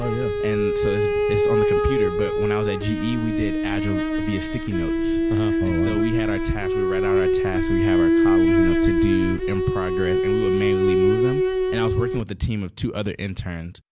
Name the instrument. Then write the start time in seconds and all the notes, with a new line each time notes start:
viola
0.00 G#4
2.80 D#4
4.71 E4
6.60 F#4
7.53 E4
9.38 F#4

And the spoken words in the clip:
Oh yeah. And so it's it's on the computer. But when I was at GE, we did Agile via sticky notes. Uh-huh. And oh, so wow. we had our tasks. We write out our tasks. We have our columns, you know, to do in progress, and we would manually move them. And I was working with a team of two other interns.